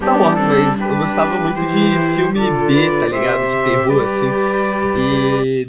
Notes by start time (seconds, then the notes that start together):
0.00 G3 B3 D4 G4
0.35 C4 A4
0.75 D4 G4 B4
1.55 E3 E4 C5
2.33 D3 F4 A4 D5
2.71 B4
3.10 C3 G4 C5 E5
3.87 G3 B4 D5